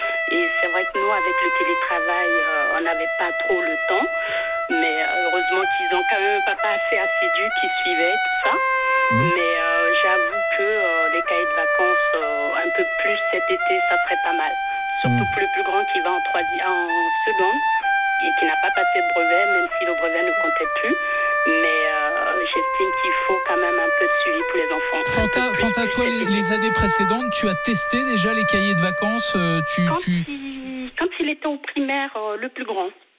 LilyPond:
\new Staff \with { instrumentName = "trumpet" } { \time 4/4 \tempo 4 = 64 e''4 c''4 d''4 e''4~ | e''4 fis''4 g''4 e''4 | fis''4 c''4 d''4 e''4 | d''4 e''4. f''8 g''4~ |
g''2 a''4 g''4 | f''4 e''4 d''2 | c''4 d''4 b'2 | a'4 d''2. | }